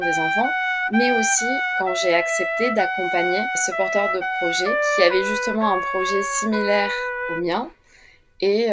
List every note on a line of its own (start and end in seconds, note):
0.00 0.43 G5
0.43 0.90 F#5
0.92 1.37 G5
1.37 1.84 F#5
1.85 2.77 E5
2.77 3.71 F#5
3.71 4.17 E5
4.20 4.65 F#5
4.65 5.09 D5
5.09 5.56 B4
5.60 6.51 C#5
6.51 7.45 B4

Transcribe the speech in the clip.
des enfants, mais aussi quand j'ai accepté d'accompagner ce porteur de projet qui avait justement un projet similaire au mien et